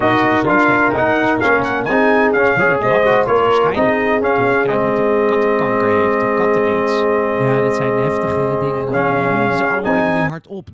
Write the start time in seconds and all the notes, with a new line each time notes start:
0.00 D#4 F#4 A#4 D#5
0.45 D4 F4 F5
0.93 D#4 F#5
1.39 A#3 C#4 F5
1.63 F#5
1.85 C4 D#4 G#4 G#5
2.32 C#4 F5
2.57 G#4 C#5
2.79 G#3 C5 D#5
3.05 F#4
3.26 A#3 F4 A#4 C#5
3.75 C4 D#4 G#4 D#5
4.21 C#4 F5
4.67 G#3 C4 D#5
8.89 C#4 F5
9.83 C4 D#4 G#5